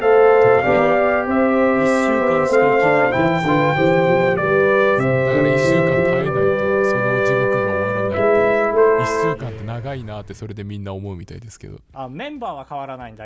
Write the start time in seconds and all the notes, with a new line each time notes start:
0.00 A3 A4 C5 F5
0.62 B3 G4 D5
1.26 C4 C5 E5
2.19 B3
2.49 A3 C4 F5
2.80 D4
3.10 E3 E4 G5
3.43 D3 F4 B4
3.75 E3 G4 C5
4.07 F3
4.36 G3 B4 D5
4.97 C3 C5 E5
5.32 D3
5.63 E3
5.96 F3
6.24 G3 B4 D5
8.12 G#3 E4 E5
8.72 A3 A4 C5